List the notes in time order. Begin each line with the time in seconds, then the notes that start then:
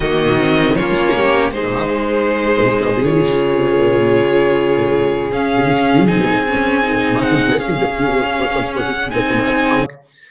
0.00 D#3 A#3 F#4 D#5
0.38 C4
0.75 A#3 C#4 F4 C#5
1.16 G4
1.51 G#3 D#4 G#4 C5
3.04 C#3 F4 C#5
5.31 C#4 F5
6.06 C4 D#4 G#5
6.48 C#4
6.83 D#4
7.21 F#5
7.58 C#4 F5
8.76 F#5
9.10 C4 D#4 G#5